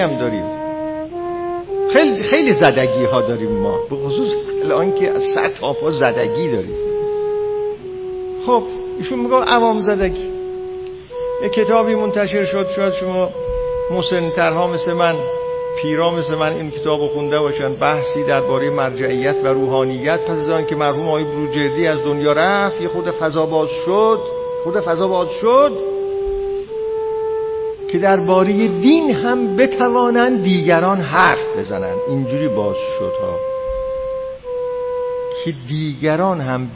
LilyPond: \new Staff \with { instrumentName = "horn" } { \time 4/4 \tempo 4 = 54 dis'4 f'8 g'8 gis'8 c''8 ais'8 gis'8 | g'4 ais'4 gis'4 fis'4~ | fis'2 b'4 cis''4 | b'2. a'4 |
b'4 g'4 a'2~ | a'4 b'2 g'4 | a'4 g'2. | a'8 b'8 c''2 b'4 | }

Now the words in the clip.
هم داریم. خیلی خیلی زدگی ها داریم ما به خصوص الان که از سر تا زدگی داریم. خب ایشون میگه عوام زدگی یه کتابی منتشر شد شاید شما مسنترها مثل من پیرا مثل من این کتاب خونده باشن بحثی درباره مرجعیت و روحانیت. پس از که مرحوم آقای بروجردی از دنیا رفت یه خود فضا باز شد خود فضا باز شد که درباره دین هم بتوانند دیگران حرف بزنند. اینجوری باز شد ها. که دیگران هم